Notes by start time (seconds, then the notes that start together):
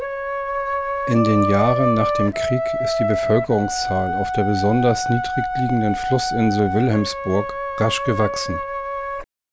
0.00 C#5
1.13 D5
2.32 E5
3.48 F#5
6.91 C#5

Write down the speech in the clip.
In den Jahren nach dem Krieg ist die Bevölkerungszahl auf der besonders niedrig liegenden Flussinsel Wilhelmsburg rasch gewachsen.